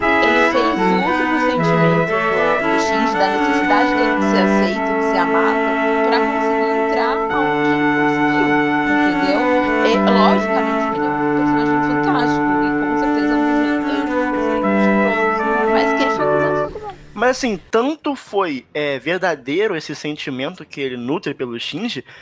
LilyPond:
<<
  \new Staff \with { instrumentName = "trumpet" } { \time 4/4 \tempo 4 = 115 e''4 fis''2 e''4~ | e''2 fis''2 | e''1~ | e''2 fis''2~ |
fis''2. e''4~ | e''4 fis''2.~ | fis''1 | e''4. d''8 e''4 d''4 | }
  \new Staff \with { instrumentName = "saxophone" } { \time 4/4 gis'4 cis''8 a'8 b'2 | cis''8 d''8 a'2 b'4~ | b'4 a'2.~ | a'1~ |
a'2 b'2 | a'1~ | a'2. b'4~ | b'4 a'2. | }
  \new Staff \with { instrumentName = "clarinet" } { \time 4/4 e'2 dis'4 gis'4 | a'4 e'8 cis'8 d'2~ | d'4 cis'2.~ | cis'2 d'2~ |
d'1 | cis'4 d'2.~ | d'1~ | d'4. cis'16 b16 cis'4 fis'4 | }
  \new Staff \with { instrumentName = "cello" } { \time 4/4 cis'8 b8 a8 fis8 b4 e4 | a8 b8 cis'8 a8 d'8 cis'8 b8 a8 | g4 a2.~ | a2 d2~ |
d4 d'8 cis'8 b8 a8 g4 | a4 d2.~ | d4 d'4. cis'8 b8 a8 | g4 a2 d4 | }
>>